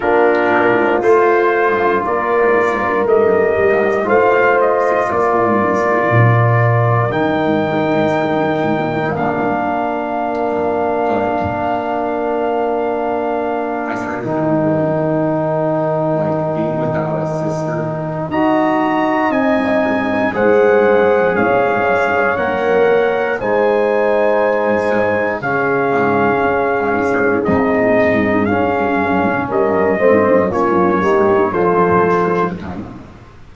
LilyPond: <<
  \new Staff \with { instrumentName = "trumpet" } { \time 4/4 \tempo 4 = 59 ais'4 c''4 d''4 dis''4 | f''8 dis''8 d''2 g''4~ | g''4 f''2.~ | f''2 g''2~ |
g''2 ais''4 gis''4 | fis''4 f''4 fis''4 gis''4~ | gis''4 f''2 dis''4 | f''4 dis''4 cis''4 c''4 | }
  \new Staff \with { instrumentName = "horn" } { \time 4/4 f'2 ais'2 | c''4 ais'2.~ | ais'1~ | ais'1~ |
ais'2 dis''2 | c''4 cis''2 c''4~ | c''4 gis'2.~ | gis'4 ais'8 c''8 f'8 g'8 a'4 | }
  \new Staff \with { instrumentName = "trombone" } { \time 4/4 d'4 f'2 g'4 | f'2. dis'4~ | dis'4 d'2.~ | d'2 dis'2~ |
dis'2 fis'4 dis'4 | gis'2 ais'4 dis'4~ | dis'4 cis'2 dis'4 | cis'4. c'8 cis'8 dis'8 f'4 | }
  \new Staff \with { instrumentName = "tuba" } { \time 4/4 ais4 a4 ais4 a8 g8 | a4 ais4 ais,4 dis4~ | dis4 ais2.~ | ais2 dis2~ |
dis2 dis'4 c'4 | gis4 cis'4 ais4 gis4~ | gis4 cis4 cis'4 c'4 | cis'4 g8 a8 ais4 f4 | }
>>